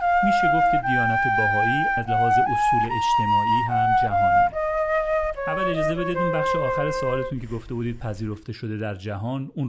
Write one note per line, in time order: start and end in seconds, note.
0.00 0.82 F5
0.82 2.04 G5
2.05 2.45 F#5
2.45 2.86 G#5
2.88 3.68 A#5
3.68 4.08 F#5
4.09 4.50 F5
4.52 5.33 D#5
5.35 5.73 C#5
5.73 5.94 D#5
5.94 6.14 C#5
6.14 7.36 C5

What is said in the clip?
میشه گفت که دیانت باهایی از لحاظ اصول اجتماعی هم جهانیه. اول اجازه بدید اون بخش آخر سوالتون که گفته بودید پذیرفته شده در جهان اون